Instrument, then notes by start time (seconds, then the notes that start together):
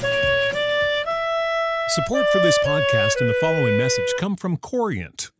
clarinet
0.02 C#5
0.53 D5
1.05 E5
2.12 D5
2.65 C#5
3.15 B4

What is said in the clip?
Support for this podcast and the following message come from Corient.